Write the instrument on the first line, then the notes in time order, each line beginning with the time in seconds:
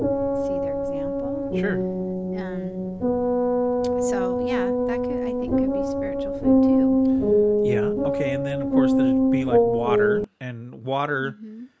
tuba
0.00 C#4
1.51 F#3
3.00 B3
5.51 C4
5.66 C#4
6.43 C4
7.20 G#3
7.96 C#4
8.70 C4
9.50 A#3
9.85 G#3